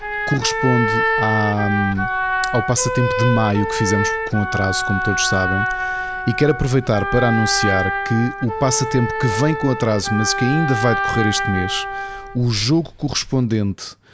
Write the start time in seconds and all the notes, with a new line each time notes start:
0.00 G#4
0.40 A4
1.55 G4
1.96 F#4
2.76 B4
3.53 A4
4.31 F#4
6.92 G4
8.47 A4
10.03 G4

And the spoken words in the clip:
corresponde a ao passatempo de maio que fizemos com atraso, como todos sabem. E quero aproveitar para anunciar que o passatempo que vem com atraso, mas que ainda vai decorrer este mês, o jogo correspondente